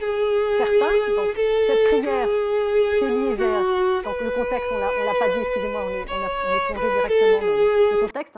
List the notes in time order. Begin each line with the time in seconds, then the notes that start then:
0.00 G#4
1.36 A4
2.04 G#4
3.37 F#4
4.03 B4
6.07 C#5
6.76 B4
7.08 A4
7.41 G#4